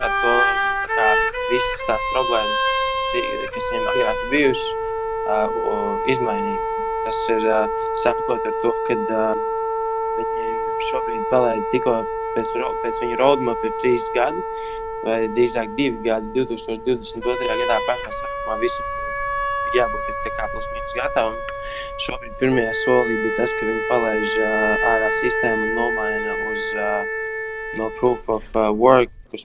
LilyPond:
\new Staff \with { instrumentName = "oboe" } { \time 4/4 \tempo 4 = 68 g'4 a'8 b'8 c''2 | b'4 a'2.~ | a'1~ | a'1~ |
a'2.~ a'8 b'8~ | b'8 cis''2.~ cis''8~ | cis''4. a'2~ a'8~ | a'1 | }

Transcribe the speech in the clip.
ar to kā, visas tās problēmas, kas viņiem agrāk bijušas, uh, izmainīt. Tas ir uh, sākot ar to, ka uh, viņi šobrīd palaida tikko pēc, pēc viņu roadmap ir trīs gadi, vai drīzāk divi gadi. 2022. gadā pašā sākumā visam jābūt plus mīnus gatavam. Šobrīd pirmajā solī bija tas, ka viņi palaiž uh, ārā sistēmu un nomaina uz uh, no proof of uh, work uz